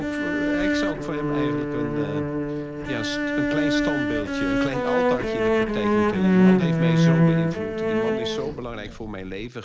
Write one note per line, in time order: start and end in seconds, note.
0.00 0.94 D4
0.98 2.85 D3
2.85 4.25 D4
4.26 4.72 C#4
4.72 5.19 B3
5.22 5.67 A3
5.67 6.14 G#3
6.14 6.59 F#3
6.59 7.53 E3
7.54 8.48 A3